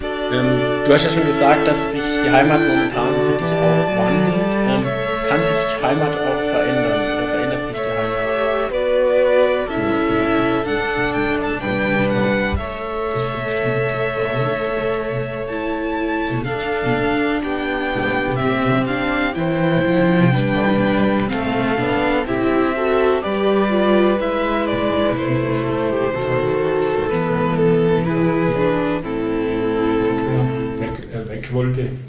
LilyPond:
<<
  \new Staff \with { instrumentName = "violin" } { \time 4/4 \tempo 4 = 62 d''4 e''4 fis''8 g''8 a''4~ | a''4 e''4 fis''2 | e''4 d''4 e''4 fis''8 g''16 a''16 | g''8 fis''8 e''2. |
a''4 f''4 g''4 e''8 f''8 | g''2 f''4 e''4 | d''4 e''8 d''8 c''2 | b'8 a'8 b'4 a'2 | }
  \new Staff \with { instrumentName = "violin" } { \time 4/4 a'2. d''4~ | d''4 cis''4 d''2 | cis''4 b'4 a'2 | b'4 cis''2.~ |
cis''4 a'4 g'2 | c''4 b'4 a'4 g'8 a'8 | b'2~ b'8 a'16 g'16 a'4~ | a'4 gis'4 e'2 | }
  \new Staff \with { instrumentName = "viola" } { \time 4/4 fis'4 e'4 d'8 e'8 fis'8 g'8 | a'1~ | a'8 g'8 fis'4 e'4 d'4~ | d'4 a'2. |
e'4 d'2 c'8 d'8 | e'4 d'4 c'8 d'8 e'8 fis'8 | g'8 f'8 e'2 fis'4 | b4 e'8 d'8 c'2 | }
  \new Staff \with { instrumentName = "cello" } { \time 4/4 d'4 cis'4 d'4 d8 e8 | fis8 g8 a4 d'2 | a4 b4 cis'4 d'4 | g4 a2.~ |
a4 d'4 b4 c'4 | e8 f8 g4 a8 b8 c'4 | g4 gis4 a4 dis4 | e2 a,2 | }
>>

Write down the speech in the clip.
Ähm, du hast ja schon gesagt, dass sich die Heimat momentan für dich auch wandelt. Ähm, kann sich Heimat auch verändern oder verändert sich die Heimat? Ja, sicher, die verändert sich schon mal rein äußerlich, weil es wird viel gebaut, die, die, äh, es ziehen Leute her, nicht vom Elstal, wobei das alles ja äh, nicht negativ ist, eher im Gegenteil. Schlecht wäre, wenn jeder hier weg, wär, weg, äh, weg wollte